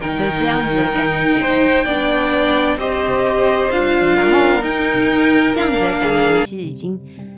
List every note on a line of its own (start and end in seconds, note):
0.00 0.92 D#3
0.00 1.86 D#4
0.00 1.39 A#4
0.00 2.77 G5
0.92 1.85 D#4
1.41 1.84 C5
1.84 2.76 B3
1.84 2.78 D4
1.84 2.77 D5
2.76 3.69 C4
2.76 3.71 G4
2.76 4.16 C5
2.76 3.71 D#5
3.71 4.62 D4
3.71 4.59 F4
3.71 4.63 F5
4.16 6.01 A#4
4.59 5.52 D#4
4.59 5.54 D#4
4.59 5.56 G5
5.54 6.45 A#3
5.54 6.45 D4
5.54 6.45 F5
6.02 6.45 G#4